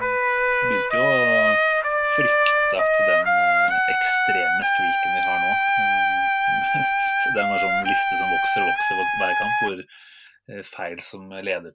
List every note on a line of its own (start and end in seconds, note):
0.00 0.90 B4
0.90 1.82 D#5
1.83 2.76 D5
2.78 3.24 D#5
3.25 3.69 F5
3.69 4.61 F#5
4.61 7.37 G5
7.37 7.83 F5
7.84 8.76 G5
8.76 9.68 G#5